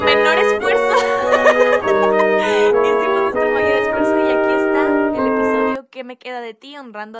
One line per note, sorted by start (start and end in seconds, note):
0.00 0.59 G#3
0.00 0.58 G#4
0.00 0.60 B4
0.00 0.60 D#5
0.60 1.20 A#3
0.60 1.53 F#4
0.60 1.52 C#5
0.60 1.20 F#5
1.20 1.81 B3
1.20 1.81 D#5
1.53 1.82 G#4
1.53 1.83 B4
1.81 2.44 G3
1.81 2.72 D#4
1.81 2.43 A#4
1.81 2.11 C#5
2.11 2.42 D#5
2.42 2.70 G#3
2.42 3.03 G#4
2.42 2.72 B4
2.70 3.30 A#3
2.70 3.33 E4
2.70 3.34 C#5
3.03 3.31 G4
3.31 3.61 B3
3.31 5.76 D#4
3.31 3.92 G#4
3.31 3.92 D#5
3.63 3.93 C#4
3.92 4.84 D#4
3.92 5.14 G4
3.92 5.13 A#4
4.84 5.15 D4
5.14 5.76 C4
5.14 5.75 A4
5.14 5.76 C5